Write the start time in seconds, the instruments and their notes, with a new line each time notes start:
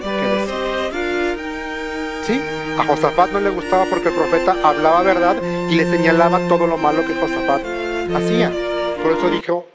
0.00 cello G3, viola G4, violin B4 D5
0.46 cello C4, violin C5 D#5
0.91 cello D4, viola F4, violin A#4 F5
1.34 cello D#4, viola D#4, violin G5
2.26 cello D#3
3.16 cello D#4
3.58 cello D4, viola F4, violin A#5
4.03 cello C4, violin C5 A5
4.50 cello A#3, violin D5 G5
4.94 cello C4, viola E4, violin C5
5.39 cello F3, viola F4, violin A5
6.74 cello C4, viola E4, violin G5
7.61 cello A3, viola F4, violin F5
8.06 cello F3, violin A4 D#5
8.51 cello A#3, violin A#4 D5
8.96 viola D4, violin F4 A#4
9.19 cello G#3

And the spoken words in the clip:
que decir. ¿Sí? A Josafat no le gustaba porque el profeta hablaba verdad y le señalaba todo lo malo que Josafat hacía. Por eso dijo,